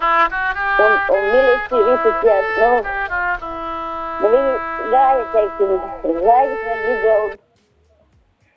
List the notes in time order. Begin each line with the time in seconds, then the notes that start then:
0.00 E4
0.30 F#4
0.54 G4
1.12 G#4
1.70 E4
2.25 A4
2.83 G4
3.08 F4
3.40 E4
6.22 A4